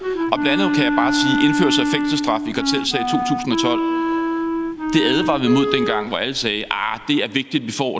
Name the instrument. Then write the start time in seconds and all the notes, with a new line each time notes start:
clarinet
0.00 F#4
0.14 E4
0.33 D4
2.53 C#4
2.87 B3
3.47 E4
4.75 D#4
5.42 G#4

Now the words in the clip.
Og blandt andet kan jeg bare sige, indførelse af fængselsstraf i kartelsag i 2012, det advarede vi mod dengang, hvor alle sagde, ah, det er vigtigt, at vi får